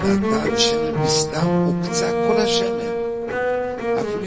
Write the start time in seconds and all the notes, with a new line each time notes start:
0.00 G3
0.22 A3
0.47 A#3
0.95 D#3
1.40 F3
1.87 A#3
3.31 B3
3.79 A#3
4.02 G#3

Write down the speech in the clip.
נתן שמן בסתם, הוקצה כל השמן, אפילו